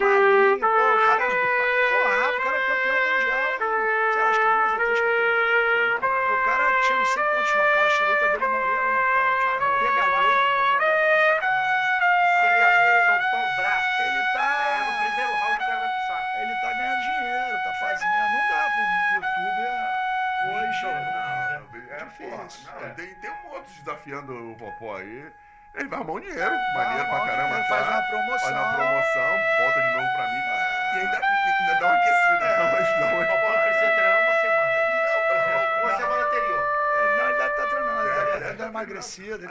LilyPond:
\new Staff \with { instrumentName = "trumpet" } { \time 4/4 \tempo 4 = 50 g'8 a'8 b'4 c''4 a'4 | ais'4 c''4 d''4 c''4 | cis''4 dis''8 fis''8 f''4 fis''4 | gis''4 fis''2 gis''4 |
fis''2 gis''2~ | gis''2 fis''2 | e''4 fis''4 g''8 f''8 e''4~ | e''2 d''2 | }